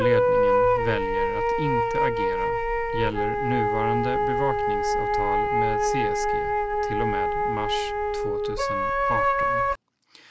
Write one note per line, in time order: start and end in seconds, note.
0.00 0.77 B4
0.77 3.11 A#4
3.13 8.57 G#4
8.57 9.74 C#5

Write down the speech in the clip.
ledningen väljer att inte agera gäller nuvarande bevakningsavtal med CSG till och med mars 2018.